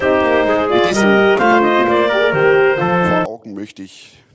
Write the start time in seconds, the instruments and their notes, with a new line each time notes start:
0.00 double bass C4, horn D#4, trumpet G4, clarinet C5
0.21 double bass A#3
0.45 double bass G#3, trumpet G#4
0.69 horn F4, clarinet D5
0.89 double bass G3, horn G4, trumpet A#4, clarinet D#5
1.38 double bass A3, horn F4, trumpet C5, clarinet F5
1.62 clarinet D#5
1.87 double bass A#3, clarinet D5
2.09 horn G4, trumpet A#4
2.19 horn G#4
2.32 double bass D#3, horn G4, clarinet C5
2.77 double bass F3, horn F4, trumpet A4
3.02 horn D#4